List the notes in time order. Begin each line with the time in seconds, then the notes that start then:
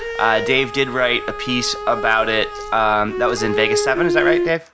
0.00 A#4
0.55 G#4
3.08 F#4
3.36 G#4
3.94 F4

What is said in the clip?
uh, Dave did write a piece about it. Um, that was in Vegas Seven. Is that right, Dave?